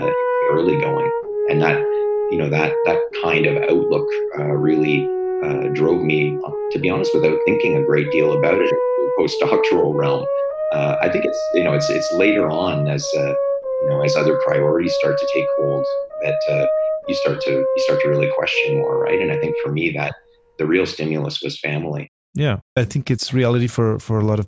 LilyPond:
\new Staff \with { instrumentName = "horn" } { \time 4/4 \tempo 4 = 97 b'4 ais'4 gis'2 | ais'4 gis'2 fis'4~ | fis'2~ fis'8 gis'8 ais'4~ | ais'4 b'2 a'4 |
b'8 cis''8 dis''2.~ | dis''4 cis''4 c''2 | cis''2 dis''4. cis''8 | c''2 ais'2 | }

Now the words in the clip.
early going, and that you know that that kind of outlook really uh, drove me, uh, to be honest, without thinking a great deal about it, in the postdoctoral realm. Uh, I think it's you know it's it's later on as uh, you know as other priorities start to take hold that you start to you start to really question more, right? And I think for me that the real stimulus was family yeah i think it's reality for for a lot of